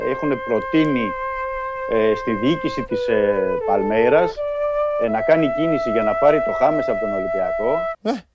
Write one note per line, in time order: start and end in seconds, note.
0.00 2.87 C5
2.89 3.60 B4
3.60 4.32 A4
4.35 5.06 D5
5.06 7.95 E5